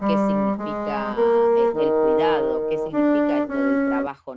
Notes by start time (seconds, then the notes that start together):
0.00 G3
0.57 G#3
1.15 A#3
1.73 D#3
2.91 D4
3.47 C#4